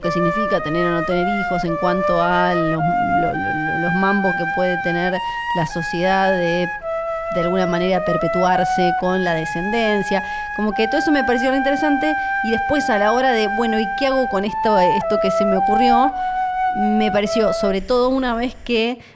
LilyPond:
\new Staff \with { instrumentName = "flute" } { \time 4/4 \tempo 4 = 108 d''4 dis''4 f''4 d''4 | dis''4 f''4 g''2~ | g''4~ g''16 ais''4 gis''4.~ gis''16~ | gis''16 e''2 dis''8 e''8 fis''8.~ |
fis''16 gis''2. g''8.~ | g''1~ | g''2 a''4 e''4 | g''4 fis''2 e''4 | }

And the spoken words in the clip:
que significa tener o no tener hijos en cuanto a los, lo- lo- lo- los mambos que puede tener la sociedad de de alguna manera perpetuarse con la descendencia. Como que todo eso me pareció re interesante y después a la hora de, bueno, ¿y qué hago con esto, esto que se me ocurrió? Me pareció, sobre todo una vez que